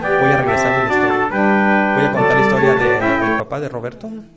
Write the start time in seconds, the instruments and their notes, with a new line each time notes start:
0.00 double bass B3, saxophone G4, trumpet D5, clarinet G5
0.46 double bass C4, trumpet E5, clarinet A5
0.86 double bass D4, saxophone F#4, trumpet D5
1.09 trumpet A4
1.30 double bass G3, saxophone D4, trumpet B4, clarinet G5
2.14 double bass F#3, saxophone A4, trumpet D5, clarinet A5
2.36 double bass G3
2.54 double bass A3, saxophone G4, trumpet C#5
2.78 double bass B3, saxophone F#4, trumpet D5
2.97 double bass C#4, saxophone E4, trumpet E5, clarinet G5
3.20 double bass A3, trumpet C#5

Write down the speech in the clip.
voy a regresarme a la historia voy a contar la historia de, del papá de Roberto,